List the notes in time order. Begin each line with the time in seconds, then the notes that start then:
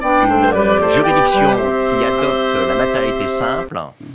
0.00 B3 D4 D5 G5
0.27 A3 C5
0.51 G3 G4 B4 D5
0.80 A3 C5
1.03 B3 D5 G5
1.30 G3 B4
1.55 C4 C5 E5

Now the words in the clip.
une euh, juridiction qui adopte la matérialité simple